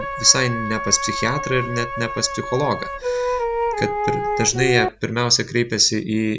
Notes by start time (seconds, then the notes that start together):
0.00 C#5
3.01 B4
3.39 A#4
3.73 G#4
4.52 F#4